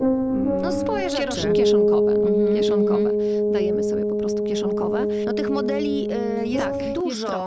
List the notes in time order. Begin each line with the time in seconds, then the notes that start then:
0.00 C4
0.45 C#4
1.41 G#3
6.52 C#4